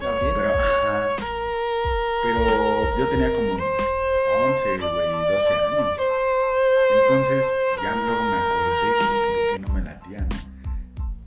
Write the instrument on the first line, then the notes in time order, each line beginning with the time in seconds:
violin
0.00 C#5
1.20 A#4
3.58 C5
4.81 D5
5.98 C5
7.77 A#4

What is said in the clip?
Gabriel. Pero, ajá. Pero yo tenía como 11, güey, 12 años. Entonces, ya luego me acordé, güey, por qué no me latía, ¿no?